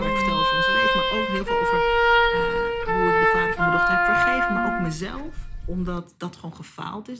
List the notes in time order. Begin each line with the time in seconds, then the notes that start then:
0.00 C5
1.46 A#4
2.86 A4
3.56 F4